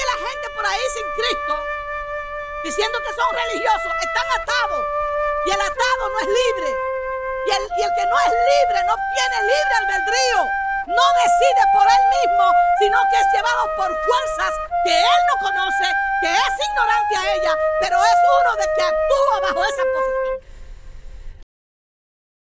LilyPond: \new Staff \with { instrumentName = "flute" } { \time 4/4 \tempo 4 = 94 d''1~ | d''4 e''2 d''4~ | d''4 c''2. | f''2 g''2~ |
g''4 f''4 g''4 f''4 | g''4 dis''2 f''4 | g''2 gis''4 dis''4 | f''4 dis''4 cis''4 c''4 | }